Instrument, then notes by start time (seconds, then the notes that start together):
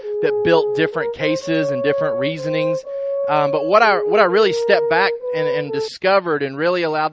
horn
0.00 G#4
0.92 A#4
1.18 C5
1.40 C#5
2.35 C5
2.83 C#5
3.79 G#4
4.26 A#4
5.20 B4
5.65 A4